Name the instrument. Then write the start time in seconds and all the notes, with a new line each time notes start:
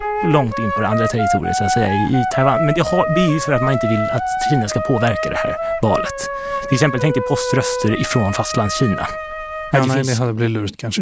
flute
0.00 G#4
0.50 C#5
0.89 D#5
1.17 F5
1.41 F#5
1.85 G#5
2.11 F#5
2.31 E5
2.82 D#5
3.27 C#5
3.50 D#5
3.71 E5
4.17 F#5
4.66 D#5
5.57 E5
5.83 D#5
6.04 C#5
6.97 B4
7.87 D#5